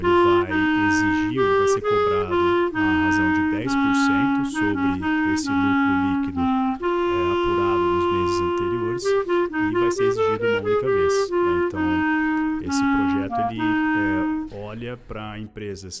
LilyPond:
\new Staff \with { instrumentName = "clarinet" } { \time 4/4 \tempo 4 = 133 f'4 dis'2 g'4 | gis'4 f'4 dis'2 | cis'2 dis'8 cis'8 dis'4 | cis'2 c'4 f'4~ |
f'1 | g'8 f'8 dis'8 f'8 g'8 a'8 ais'8 gis'8 | g'4 f'4 dis'2 | cis'4. ais8 dis'2 | }